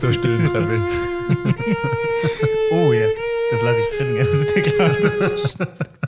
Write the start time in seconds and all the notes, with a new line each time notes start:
0.01 F4
1.56 A#4
2.38 A4
3.15 A#4
3.91 G#4